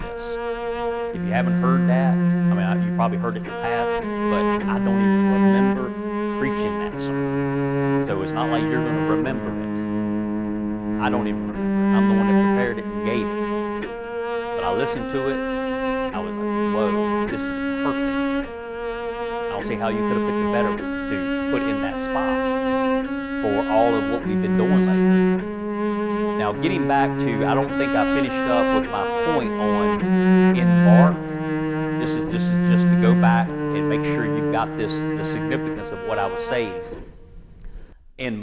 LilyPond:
\new Staff \with { instrumentName = "cello" } { \time 4/4 \tempo 4 = 52 ais4 f2 ais8 gis8 | g4 gis4 cis4 dis4 | gis,2 g4 gis4 | ais4 c'4 gis4 cis'4 |
ais4 gis4 cis'4 c'4 | cis'4 fis4 gis4 cis4 | cis'8 c'8 ais8 gis8 fis8 f8 dis4 | f4 d4 dis4 ais4 | }